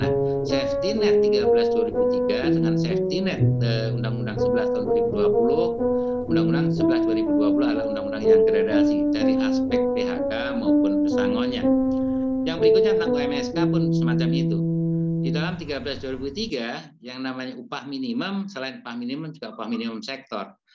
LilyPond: \new Staff \with { instrumentName = "tuba" } { \time 4/4 \tempo 4 = 124 cis4 cis'4 gis4 ais4 | b4 e4 fis4 b,4~ | b,4 b4 ais8 gis8 ais4 | b4 e4 e'4 d'4 |
cis'4 a4 d'4 c'4 | b4 cis'4 d'4 b4 | c'2 a4 b4 | e1 | }